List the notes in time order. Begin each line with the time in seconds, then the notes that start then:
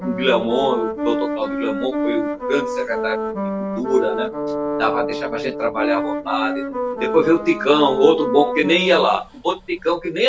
0.00 F#3
0.46 A3
0.95 D4
1.40 C#4
1.90 D4
2.38 B3
2.89 A3
3.33 G3
3.82 A3
4.30 D3
5.75 D4
6.24 C#4
6.71 B3
6.95 A3
7.20 G#3
7.69 A3
8.15 B3
8.61 F#3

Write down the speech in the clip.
com Guilhermon, o doutor Claudio Guilhermon foi o grande secretário de cultura, né? Dava, deixava a gente trabalhar à vontade, né? Depois veio o Ticão, outro bom, porque nem ia lá. Um outro Ticão que nem